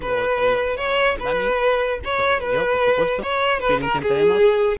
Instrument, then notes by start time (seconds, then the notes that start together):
violin
0.01 B4
0.77 C#5
1.19 B4
2.04 C#5
2.40 B4
3.23 C#5
3.60 B4
3.81 A#4
4.02 G#4